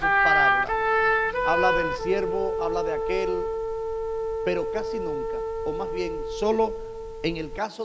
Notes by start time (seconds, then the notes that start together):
0.00 G4
0.67 A4
1.33 B4
1.98 A4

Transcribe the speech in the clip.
sus parábolas. Habla del siervo, habla de aquel, pero casi nunca, o más bien solo en el caso